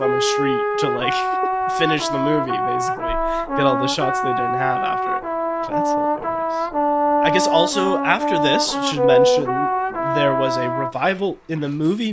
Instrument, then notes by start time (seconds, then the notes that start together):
trombone
0.00 G#4
1.01 F#4
1.99 E4
2.48 F#4
2.99 E4
3.48 C#4
3.99 F#4
5.22 E4
5.70 D4
6.23 E4
6.72 D4
7.71 C#4
8.18 D4
8.71 C#4
8.95 B3
9.45 F#4
9.94 E4